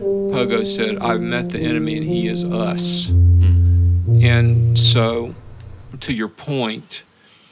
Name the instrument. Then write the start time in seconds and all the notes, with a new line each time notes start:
tuba
0.00 G3
1.03 F3
1.56 D#3
2.06 F3
3.06 F2
4.06 A#2